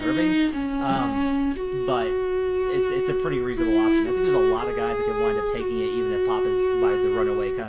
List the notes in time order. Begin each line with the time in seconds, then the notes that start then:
0.00 D#4
0.53 C#4
1.55 F#4
3.57 E4
4.05 F#4
4.58 G#4
5.59 F#4